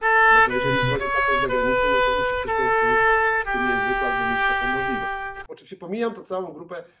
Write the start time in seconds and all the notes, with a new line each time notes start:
0.01 A4
0.49 B4
0.99 C#5
1.48 B4
2.46 A4
3.45 G4